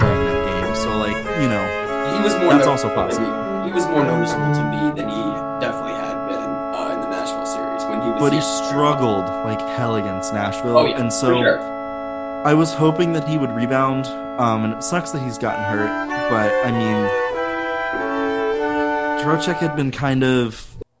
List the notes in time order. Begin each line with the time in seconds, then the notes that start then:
0.00 C#4 E4 G#4 C#5
0.62 A3 C#5
1.24 G#3 G#4 C5 D#5
1.85 C#4 C#5 E5
3.09 A3 C#4 A4
3.43 G3
3.68 F#3 D4 F#5
4.01 E3
4.33 D3
4.94 A3 C#4 E5
15.44 D4 F#5
15.75 E4 G5
16.07 F#4 D5 A5
16.40 C5
16.71 D#4 B4 A#5
17.01 A5
17.32 E4 G5
17.94 C#4 A4
18.53 D4 F#5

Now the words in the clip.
during that game. So like, you know, He was more. That's also than he- possible. He, was more noticeable to me than he definitely had been uh, in the Nashville series when he was. but he struggled like hell against Nashville. Oh yeah, and so sure. I was hoping that he would rebound. Um, and it sucks that he's gotten hurt, but I mean, Trocheck had been kind of,